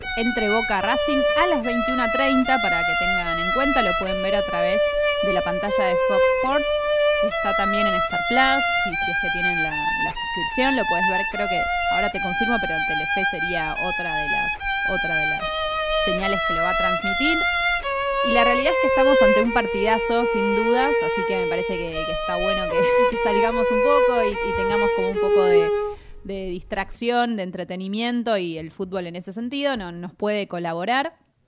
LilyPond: \new Staff \with { instrumentName = "violin" } { \time 4/4 \tempo 4 = 74 fis''4 d''4 e''4 f''4 | e''4 d''2 c''4 | d''4 e''4 f''4 g''4 | a''8 ais''8 a''4 f''4 g''4~ |
g''4 gis''4 g''4 dis''4 | e''4 f''4 cis''4 c''4 | ais'2. dis''4 | b'8 ais'8 b'4 ais'4 gis'4 | }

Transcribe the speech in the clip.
entre Boca Racing a las 21:30 para que tengan en cuenta, lo pueden ver a través de la pantalla de Fox Sports. Está también en Star Plus, si, si es que tienen la, la suscripción, lo puedes ver, creo que ahora te confirmo, pero Telefe sería otra de las, otra de las señales que lo va a transmitir. Y la realidad es que estamos ante un partidazo, sin dudas, así que me parece que, que está bueno que, que salgamos un poco y, y tengamos como un poco de, de distracción, de entretenimiento y el fútbol en ese sentido no, nos puede colaborar.